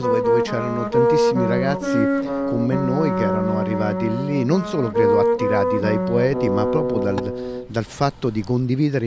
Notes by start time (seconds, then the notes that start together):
0.00 B3
0.22 A#3
0.45 G#3
0.91 A#3
1.33 F#3
1.81 C#4
2.23 C#3
2.70 F#3
4.48 G#3
4.93 A#3
5.37 B3
5.81 F#3
6.30 B2